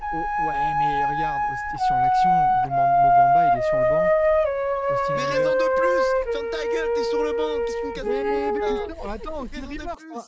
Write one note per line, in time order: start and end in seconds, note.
0.00 1.76 G#5
1.76 2.66 F#5
2.68 3.55 F5
3.55 4.45 D#5
4.45 5.34 C#5
5.34 6.24 C5
6.25 8.01 A#4
8.01 8.90 G#4